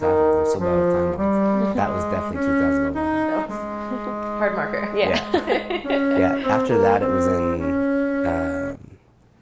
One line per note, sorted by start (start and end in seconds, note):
0.00 0.57 D#3
0.59 1.17 F3
1.17 1.75 G3
1.76 2.33 G#3
2.33 2.91 C#4
2.94 3.48 D#4
3.48 5.81 G#3
5.83 6.41 C#4
6.42 6.69 C4
6.69 6.98 A#3
6.99 7.58 C4
7.58 8.74 C#4